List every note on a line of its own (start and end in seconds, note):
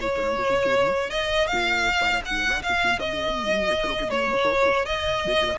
0.00 1.10 C#5
1.10 1.47 D#5
1.47 2.22 F5
2.25 2.62 F#5
2.62 2.99 F5
2.99 4.10 D#5
4.10 4.85 C#5
4.85 5.57 D#5